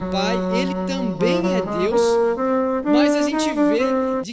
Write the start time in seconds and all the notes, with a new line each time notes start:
0.00 F#3
1.18 F3
1.42 F#3
1.65 G#3
1.90 A#3
2.35 C4
2.83 D4
3.31 D#4
3.55 D4
3.78 C4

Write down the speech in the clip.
Pai, ele também é Deus, mas a gente vê de